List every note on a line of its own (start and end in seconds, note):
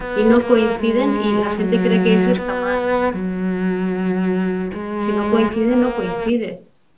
0.00 0.39 B3
0.40 0.79 A#3
0.79 1.57 G#3
1.57 2.36 F#3
2.37 3.13 B3
3.13 4.71 F#3
4.73 5.52 G#3
5.52 6.30 A#3